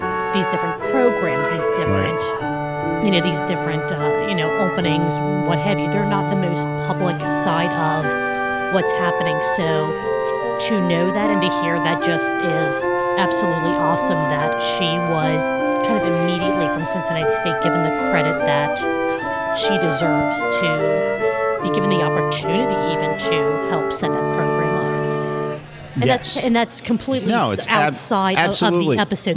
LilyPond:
<<
  \new Staff \with { instrumentName = "trumpet" } { \time 4/4 \tempo 4 = 75 cis''4 e''4 cis''4 fis''4~ | fis''4 e''4 fis''2~ | fis''8. g''16 a''4 g''4 a''4 | ais''2 a''4 g''4 |
a''2 g''2~ | g''4 a''8 g''8 f''4 g''4 | a''8 g''8 f''4 e''4 d''4 | e''2 d''2 | }
  \new Staff \with { instrumentName = "horn" } { \time 4/4 a'4 b'4. a'4.~ | a'1~ | a'4 d''2 c''4 | ais'8 c''8 d''2~ d''8 c''8~ |
c''4 d''2 c''4~ | c''8 d''8 e''4. d''4 b'8 | e''4. d''4 cis''8 a'4 | ais'4 a'8 g'8 fis'2 | }
  \new Staff \with { instrumentName = "trombone" } { \time 4/4 fis'4 e'2 d'4~ | d'4. cis'8 d'2~ | d'4 fis'4 g'4 fis'4 | g'2 f'4 g'4 |
f'2. e'8 f'8 | g'8 f'8 e'8 a'4. d'8 g'8 | e'8 d'16 cis'16 d'8 f'8 ais'8 a'8 f'4 | d'4 cis'4 a2 | }
  \new Staff \with { instrumentName = "tuba" } { \time 4/4 fis4 gis4 a4 d8 e8 | fis8 d8 a4 d2~ | d4 d'4 b4 a4 | g8 a8 ais8 c'8 d'4 e'4 |
f'8 e'8 d'8 c'8 ais4 c'8 d'8 | e'8 d'8 cis'8 a8 d'8 c'8 b8 e'8 | cis'8 a8 d'8 ais8 g8 a8 d4 | g4 a4 d2 | }
>>